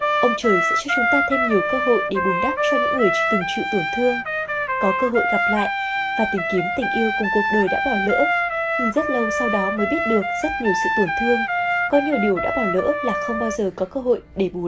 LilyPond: \new Staff \with { instrumentName = "trumpet" } { \time 4/4 \tempo 4 = 141 d''4 e''4 f''4 e''8 d''8~ | d''4 c''4 d''4 e''4 | g''2 dis''8 d''8 c''4 | f''4 g''2 e''8 f''8 |
g''4 a''4 g''4 f''4 | e''4 d''2 e''4 | f''8 g''8 a''4 g''4 f''4 | g''8 f''8 e''4 d''2 | }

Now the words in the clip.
ông trời sẽ cho chúng ta thêm nhiều cơ hội để bù đắp cho những người từng chịu tổn thương. Có cơ hội gặp lại và tìm kiếm tình yêu cùng cuộc đời đã bỏ lỡ, nhưng rất lâu sau đó mới biết được rất nhiều sự tổn thương, có nhiều điều đã bỏ lỡ là không bao giờ có cơ hội để bù